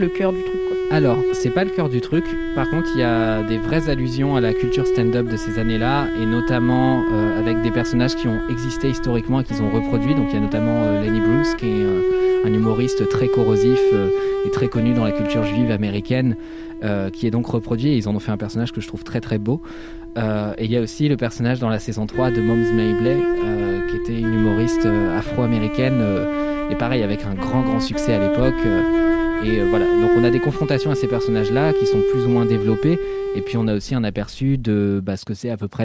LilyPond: \new Staff \with { instrumentName = "viola" } { \time 4/4 \tempo 4 = 57 fis'2 e'2 | fis'4 e'2.~ | e'4 cis'4 d'8 e'8 fis'4 | g'2 d'4 e'4~ |
e'1~ | e'4 f'2 e'4 | d'2 c'8 d'8 e'4 | f'4 g'2. | }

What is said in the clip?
le cœur du truc, quoi. Alors, c'est pas le cœur du truc. Par contre, il y a des vraies allusions à la culture stand-up de ces années-là, et notamment euh, avec des personnages qui ont existé historiquement et qu'ils ont reproduit. Donc, il y a notamment euh, Lenny Bruce, qui est euh, un humoriste très corrosif et très connu dans la culture juive américaine, qui est donc reproduit. Et ils en ont fait un personnage que je trouve très très beau. Euh, et il y a aussi le personnage dans la saison 3 de Moms Mabley, euh, qui était une humoriste euh, afro-américaine, euh, et pareil, avec un grand grand succès à l'époque. euh, et euh, voilà, donc on a des confrontations à ces personnages-là qui sont plus ou moins développés. Et puis on a aussi un aperçu de bah, ce que c'est à peu près